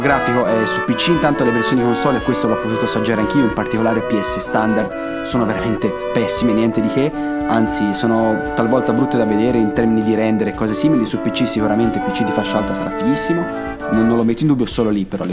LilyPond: <<
  \new Staff \with { instrumentName = "flute" } { \time 4/4 \tempo 4 = 135 e''4 d''2 cis''4 | fis''4 d''4 cis''2 | b'8 cis''8 dis''4 b'4 e''4~ | e''4 d''2 e''4 |
fis''1~ | fis''1 | d''4 e''4 fis''2 | e''2. d''4 | }
  \new Staff \with { instrumentName = "oboe" } { \time 4/4 gis'4 a'4 b'4 a'4 | cis''4. b'4. ais'4 | b'8 ais'8 b'4 fis'4 b'4 | ais'4 b'2 a'4~ |
a'1~ | a'1~ | a'2. b'4~ | b'4 a'4. g'8 fis'4 | }
  \new Staff \with { instrumentName = "clarinet" } { \time 4/4 b4 fis'4 e'4. fis'8 | cis'4 d'8 fis'8 g'4 fis'8 e'8 | fis'8 e'8 fis'4 dis'4 e'4 | fis'2 g'4 e'4 |
d'1~ | d'1 | fis'4 e'4 d'2~ | d'2 cis'4 a4 | }
  \new Staff \with { instrumentName = "bassoon" } { \time 4/4 e4 fis4 gis4 a4 | ais4 b4 e4 fis4 | b2 b,4 cis'4 | fis4 b2 cis'4 |
d'2 d2~ | d1 | d'4 cis'4 d'8 cis'8 b8 a8 | g4 a4 a,4 d4 | }
>>